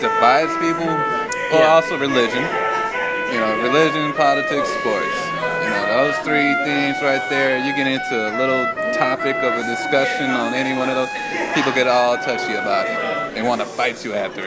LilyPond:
\new Staff \with { instrumentName = "trumpet" } { \time 4/4 \tempo 4 = 144 a'4 e'4 a'4 b'4~ | b'4 cis''8 b'8 a'4 b'4 | cis''2 dis''4 cis''4~ | cis''4 b'4 dis''4 f''4 |
fis''2 gis''4 fis''4 | e''4 dis''4 e''4 fis''4~ | fis''4 gis''2.~ | gis''4 fis''4. e''4. | }